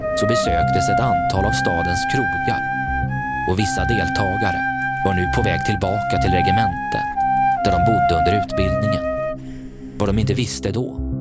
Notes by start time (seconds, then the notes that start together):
0.00 D#5
0.44 F5
1.34 G5
3.08 G#5
3.58 G5
5.81 F5
6.25 G5
6.69 G#5
7.15 G5
7.57 F5
8.48 D#5